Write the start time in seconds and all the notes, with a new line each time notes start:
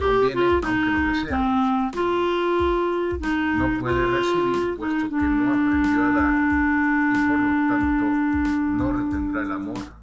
0.00 G4
0.33 F4
0.62 D#4
1.28 C4
1.93 F4
3.19 D#4
3.84 F4
4.77 D#4
5.08 D4